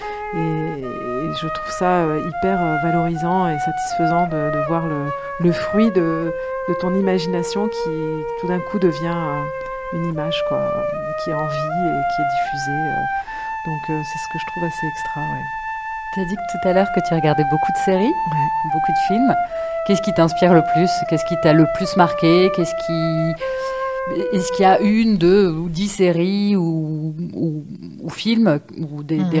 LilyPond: \new Staff \with { instrumentName = "flute" } { \time 4/4 \tempo 4 = 77 gis'4 dis''2 f''4 | fis''4 f''8 dis''8 cis''4 dis''8 cis''8 | c''4 ais'2 c''4~ | c''4 d''4 dis''4 f''4 |
g''4 a''2.~ | a''4 f''4 g''4 a''4 | g''8 f''8 e''4 f''4 e''4 | d''4 e''4 c''4 b'4 | }